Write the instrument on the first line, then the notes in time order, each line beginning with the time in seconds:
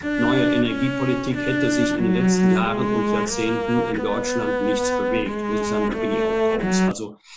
cello
0.02 D4
0.65 C#4
1.34 D4
1.98 F#3
2.63 G#3
3.28 A#3
3.97 B3
5.25 G#3
5.93 A3
6.62 F#3